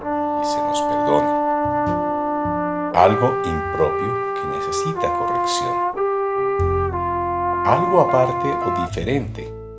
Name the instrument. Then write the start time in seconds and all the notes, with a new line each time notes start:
trombone
0.00 D4
3.00 G4
4.95 F4
5.96 G4
6.92 F4